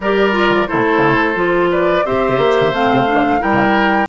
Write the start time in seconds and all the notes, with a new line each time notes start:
0.00 G3 G4 A#4 D5
0.32 F4
0.67 A3 E4 A4 C5
1.34 F3 F4
1.71 B4 D5
2.05 C4 G4 C5 E5
2.37 A#3
2.72 A3 C4 F5
3.07 D4
3.39 G3 E4 A#4 G5